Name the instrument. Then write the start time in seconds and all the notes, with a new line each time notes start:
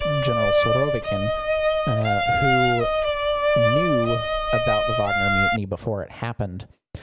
violin
0.00 D5
1.04 D#5
2.03 F5
2.80 D#5
3.04 D5
4.05 D#5
5.07 F5